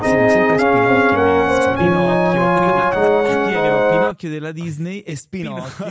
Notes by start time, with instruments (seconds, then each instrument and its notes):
0.00 tuba C4, trombone D#4, horn G#4, trumpet D#5
0.58 tuba C#4, trombone C#4, trumpet F5
0.87 tuba C4
1.14 tuba A#3, horn A#4, trumpet F#5
1.47 horn C5
1.75 tuba F3, horn C#5, trumpet G#5
2.05 trombone D#4
2.35 trombone F4
2.64 tuba F#3
2.92 tuba G#3, trombone D#4, trumpet F#5
3.26 trombone C#4
3.53 trombone D#4, horn C5